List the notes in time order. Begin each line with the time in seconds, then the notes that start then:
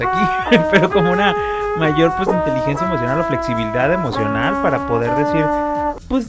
0.02 F#4
0.46 D#4
0.89 G#4
1.81 F#4
2.29 D#4
2.74 E4
4.13 C#4
5.04 D4